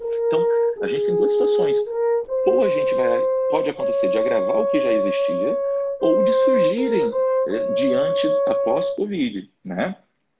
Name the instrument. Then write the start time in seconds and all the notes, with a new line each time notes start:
horn
0.00 A#4
0.76 G#4
1.86 A#4
2.28 C5
3.75 C#5
6.00 C5
6.76 A#4
7.11 C5
7.50 C#5